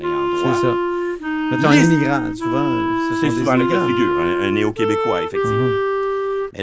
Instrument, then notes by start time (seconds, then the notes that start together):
clarinet
0.00 F4
1.19 D#4
2.37 E4
3.53 F4
4.75 A4
5.32 G4